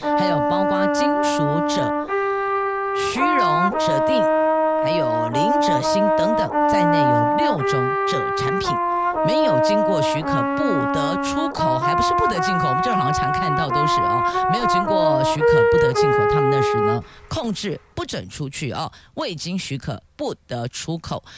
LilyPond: \new Staff \with { instrumentName = "trombone" } { \time 4/4 \tempo 4 = 113 d'1 | g'2 f'4 dis'4~ | dis'2 d'4 dis'4~ | dis'16 d'2 g'4.~ g'16~ |
g'16 f'4 dis'2 cis'8.~ | cis'4.~ cis'16 dis'8 f'4 fis'8.~ | fis'4.~ fis'16 f'4~ f'16 fis'8 f'8 | dis'4 ais'4 gis'2 | }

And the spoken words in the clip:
还有包括金属锗、屈熔鍺靛，还有磷锗锌等等，在内有六种锗产品。没有经过许可不得出口，还不是不得进口。我们这儿好像常看到都是哦，没有经过许可不得进口。他们那时呢，控制不准出去哦，未经许可不得出口。